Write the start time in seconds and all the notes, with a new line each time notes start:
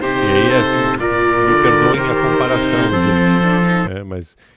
0.00 C3 D#4 G4 C5
0.49 A4
0.98 A#2 F4 A#4 D5
1.46 D3
1.96 D#3 G4 C5
2.44 C3 D#4
2.90 F3 C4 A4
3.42 D4
3.62 D#4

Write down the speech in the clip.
e aí, é, me perdoem a comparação, gente. É, mas